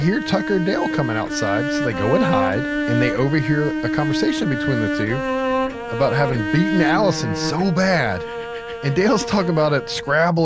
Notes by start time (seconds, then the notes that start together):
0.00 D#4
1.27 D4
1.91 C4
2.53 D4
3.18 D#4
4.42 D4
5.10 C4
5.70 A#3
6.35 D#4
6.95 D#3
7.62 A#3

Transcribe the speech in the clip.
hear Tucker Dale coming outside, so they go and hide, and they overhear a conversation between the two about having beaten Allison so bad. And Dale's talking about it Scrabble